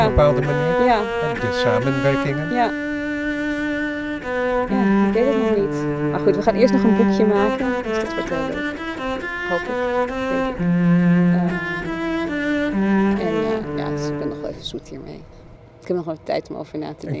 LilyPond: \new Staff \with { instrumentName = "cello" } { \time 4/4 \tempo 4 = 132 b,4 b4 ais4 b4 | cis'4 d'2.~ | d'4~ d'16 b4 g4 a8.~ | a16 d2 g4.~ g16~ |
g16 c'8 b8 a8 e'8 c'8 d'8 e'8 c'16~ | c'16 f'4 b4 c'4 f8.~ | f4~ f16 f'8. e'4 d'4 | g4 a4 d2 | }